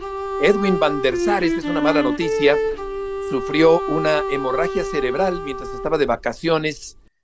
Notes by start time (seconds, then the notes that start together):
0.00 G4
1.10 F4
1.40 E4
1.62 D4
2.20 A4
2.76 G4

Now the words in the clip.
Edwin van der Sar, esta es una mala noticia, sufrió una hemorragia cerebral mientras estaba de vacaciones